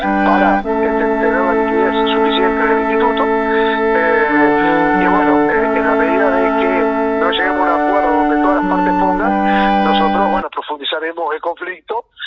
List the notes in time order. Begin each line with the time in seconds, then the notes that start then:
0.00 G3 D4 B4 G5
0.61 A3 C#4 A4 E5
4.27 D3 D4 F#5
4.60 E3
4.93 F#3
5.22 D3
5.52 A3 C#4 E5
7.33 D4 F#5
7.40 D4
8.58 F#3 A5
9.21 G3 B4 G5